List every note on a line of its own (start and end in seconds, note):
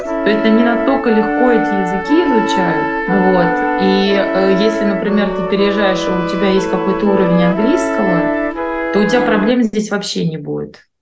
0.00 1.02 C#4
0.00 1.02 E4
0.00 5.55 A4
0.00 1.00 E5
1.02 2.01 D4
1.02 2.02 D4
1.02 2.02 F#5
2.01 3.01 C#4
2.01 3.05 E4
2.01 3.03 A5
3.05 4.04 B3
3.05 4.05 D4
3.05 4.05 F#5
4.04 5.03 C#4
4.04 5.04 E4
4.04 5.05 E5
5.03 5.52 F#3
5.03 5.54 F#4
5.03 6.55 D5
5.52 6.52 G#3
5.52 9.04 E4
5.52 7.04 B4
6.54 7.02 A3
6.54 7.05 C#5
7.02 7.52 B3
7.02 7.29 A4
7.02 7.51 D5
7.29 7.54 G#4
7.51 8.04 C#4
7.51 8.55 A4
7.51 8.51 E5
8.04 8.54 D4
8.54 9.04 E4
8.54 9.51 G#4
8.54 9.51 B4
9.05 9.51 E3
9.05 9.51 D4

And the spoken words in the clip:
то есть они настолько легко эти языки изучают. Вот. И э, если, например, ты переезжаешь, а у тебя есть какой-то уровень английского, то у тебя проблем здесь вообще не будет.